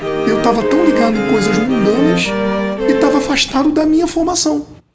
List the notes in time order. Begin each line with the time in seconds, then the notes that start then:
0.00 D#3 A#3 G4 D#5
0.57 G#3 D#4 C5
0.88 A#3
1.11 D3 C4 G#4 F5
1.44 B3
1.67 D#3 C4 G4 D#5
1.93 F3 A4
2.23 G3 A#3 A#4 D5
2.76 A3 C4 A4 C5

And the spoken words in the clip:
eu estava tão ligado em coisas mundanas e estava afastado da minha formação,